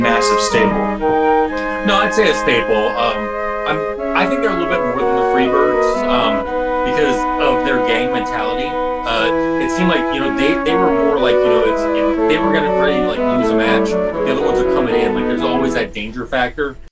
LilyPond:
<<
  \new Staff \with { instrumentName = "flute" } { \time 4/4 \tempo 4 = 121 dis''2 g''4 gis''4~ | gis''2 dis''2 | e''2 fis''4 dis''4 | e''4 fis''2.~ |
fis''2~ fis''8 gis''4.~ | gis''4. fis''8 e''8 d''4 e''8 | d''8 cis''4 d''4 e''8. cis''8. | d''8 cis''8 b'4 a'4 gis'4 | }
  \new Staff \with { instrumentName = "flute" } { \time 4/4 c''4 ais'8 gis'8 ais'4 c''4~ | c''1 | cis''2. b'4~ | b'1~ |
b'1~ | b'8 cis''2 b'4.~ | b'8 a'4. fis'8 b'8 e'4 | d'8 e'8 fis'8 e'8 fis'8 dis'8 e'4 | }
  \new Staff \with { instrumentName = "viola" } { \time 4/4 gis'4 dis'2.~ | dis'2 gis'2~ | gis'2 fis'2 | b8 cis'8 dis'2.~ |
dis'2~ dis'8 e'4.~ | e'4. cis'4 fis'4 e'8~ | e'4. fis'8 d'8 b8 a4~ | a8 gis8 fis4 b2 | }
  \new Staff \with { instrumentName = "bassoon" } { \time 4/4 gis4 g4 dis4 gis4~ | gis1 | cis'4. b8 ais4 b8 ais8 | gis4 b2.~ |
b2~ b8 e4 e'8~ | e'8 cis'4 ais4 b8 a8 gis8~ | gis8 a8 g8 fis4 gis8 a8 g8 | fis8 e8 dis8 cis8 dis8 b,8 e4 | }
>>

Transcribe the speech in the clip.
massive stable? No i'd say a staple. Um i'm i think they're a little bit more than the freebirds um because of their gang mentality. Uh it seemed like you know they they were more like you know if if they were gonna ready to like lose a match the other ones are coming in. Like there's always that danger factor